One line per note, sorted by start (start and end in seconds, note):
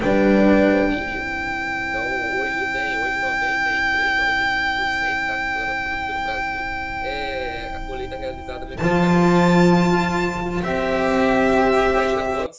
0.00 0.92 G3
0.00 0.94 D4
0.00 0.93 B4
0.00 8.77 G5
0.92 8.77 C4
0.92 8.79 E4
0.92 12.46 C5
8.77 10.63 F3
8.77 10.61 A5
8.83 10.62 F4
10.62 12.46 C4
10.62 12.46 G4
10.62 12.46 E5